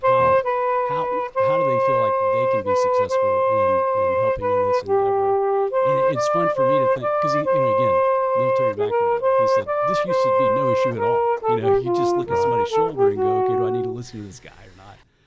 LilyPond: \new Staff \with { instrumentName = "saxophone" } { \time 4/4 \tempo 4 = 137 c''4 b'2 c''4~ | c''2 b'4 c''4~ | c''2 b'4 g'4~ | g'4 c''4 d''4 c''4 |
d''4 c''2. | gis'16 ais'8. c''4 d''4 c''4~ | c''4 ais'4 a'8 g'8 f'4 | ais'4 a'8 g'8 fis'2 | }